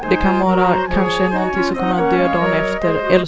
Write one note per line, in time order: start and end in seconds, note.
0.00 0.45 G#3
0.00 0.23 D#4
0.00 0.45 C5
0.00 0.43 G#5
0.23 0.45 F4
0.44 0.87 F#3
0.44 0.89 F#4
0.44 0.66 A#4
0.44 0.86 A#5
0.66 0.88 C5
0.86 1.30 F3
0.86 1.34 G#4
0.86 1.30 C#5
0.86 1.72 G#5
1.30 1.52 D#4
1.30 1.54 F#4
1.30 1.40 C5
1.40 1.72 C#5
1.52 1.73 C#4
1.52 1.75 F4
1.73 1.95 C4
1.73 1.95 D#4
1.73 1.94 D#5
1.73 2.17 F#5
1.95 2.18 A#3
1.95 2.38 C#4
1.95 2.81 C#5
2.17 2.39 G#3
2.17 2.38 F5
2.38 2.82 F#3
2.38 2.81 A#4
2.38 3.24 D#5
2.81 3.24 G#3
2.81 3.02 G#4
2.81 3.24 C5
3.02 3.24 F#4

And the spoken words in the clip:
det kan vara kanske någonting som kommer att dö dagen efter, eller